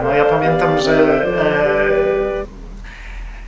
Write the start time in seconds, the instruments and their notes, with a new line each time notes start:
0.00 tuba A3, horn A4, clarinet C5, flute F5
0.40 tuba B3, horn G4, clarinet D5
0.82 tuba C4, flute E5
1.05 clarinet C5
1.23 tuba F3, horn A4, flute D5
1.62 tuba G3, horn G4, clarinet B4